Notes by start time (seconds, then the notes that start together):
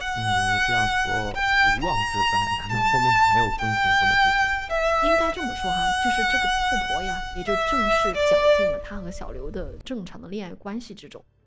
0.00 F#5
1.34 G5
1.81 A#5
2.69 A5
3.58 G5
4.69 E5
5.35 F#5
7.46 E5
8.14 D5